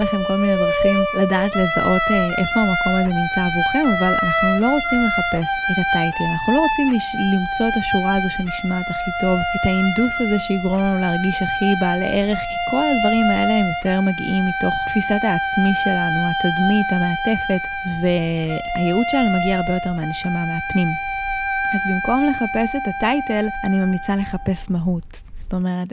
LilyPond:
\new Staff \with { instrumentName = "violin" } { \time 4/4 \tempo 4 = 78 d''2 e''4 f''4 | g''4 e''4 f''4 g''4 | a''4 g''2 f''4~ | f''2 g''2 |
f''2 g''2~ | g''1 | f''2 g''2~ | g''1 | }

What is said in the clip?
לכם כל מיני דרכים לדעת לזהות אה, איפה המקום הזה נמצא עבורכם, אבל אנחנו לא רוצים לחפש את הטייטל, אנחנו לא רוצים לש... למצוא את השורה הזו שנשמעת הכי טוב, את האינדוס הזה שיגרום לנו להרגיש הכי בעלי ערך, כי כל הדברים האלה הם יותר מגיעים מתוך תפיסת העצמי שלנו, התדמית, המעטפת, והייעוד שלנו מגיע הרבה יותר מהנשמה, מהפנים. אז במקום לחפש את הטייטל, אני ממליצה לחפש מהות. זאת אומרת,